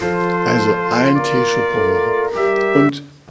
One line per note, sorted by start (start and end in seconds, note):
0.00 1.15 F3
0.00 2.32 F4
0.00 1.15 A4
0.00 1.14 C5
1.14 1.73 A#3
1.14 2.89 A#4
1.14 2.31 D5
1.73 2.31 A3
2.33 2.89 G3
2.33 2.89 G4
2.33 2.89 E5